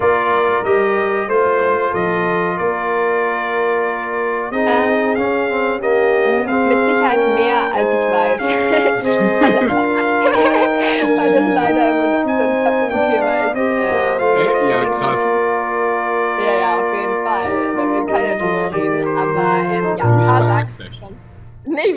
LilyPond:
<<
  \new Staff \with { instrumentName = "trumpet" } { \time 4/4 \tempo 4 = 93 d''4 dis''4 c''4 dis''4 | d''2. dis''4 | f''4 dis''4 f''4 g''4 | gis''4 f''4 dis''4 f''4 |
g''4 gis''4 g''4 gis''4 | g''8 f''8 dis''4 f''8 dis''8 d''4~ | d''1 | dis''4 d''8 c''4. ais'4 | }
  \new Staff \with { instrumentName = "horn" } { \time 4/4 ais'2 c''4 a'4 | ais'2. gis'4~ | gis'4 g'4 gis'4 ais'4 | c''4 gis'4 c''4 ais'4~ |
ais'2. c''4 | d''4 c''2 ais'4~ | ais'1~ | ais'8 a'8 ais'4. a'8 f'4 | }
  \new Staff \with { instrumentName = "trombone" } { \time 4/4 f'4 g'4 f'2~ | f'2. dis'4 | cis'8 c'8 ais4 c'4 cis'4 | dis'4 cis'4 gis'4 f'4 |
dis'4 ais4 dis'2 | d'4 g'4 f'2~ | f'2. g'8 f'8 | dis'8 f'8 g'4 f'8. dis'16 d'4 | }
  \new Staff \with { instrumentName = "tuba" } { \time 4/4 ais4 g4 a4 f4 | ais2. c'4 | cis'2 c'4 ais4 | gis4 cis'4 c'4 d'4 |
dis'4 d'4 dis'4 c'4 | b4 c'8 ais8 a4 ais4~ | ais2. dis'8 d'8 | g8 f8 dis4 f4 ais,4 | }
>>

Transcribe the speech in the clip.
ja, allgemein diese Verdauungsprobleme? Ähm, mit Sicherheit mehr, als ich weiß. Weil das leider immer noch so ein Tabuthema ist. Ähm, Ey, ja, krass. Ja, ja, auf jeden Fall. Da will keiner drüber reden. Aber ähm, ja, ein Nicht paar sagen es schon. Nicht